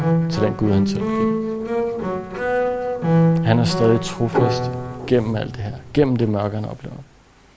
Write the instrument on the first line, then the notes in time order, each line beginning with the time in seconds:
double bass
0.00 E3
0.33 F#3
0.66 G3
1.00 A3
1.66 A#3
2.02 F#3
2.37 B3
3.02 E3
3.68 F#3
4.38 B2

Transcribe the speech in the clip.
til den Gud, han tilgiver. Han er stadig trofast gennem alt det her, gennem det mørke, han oplever.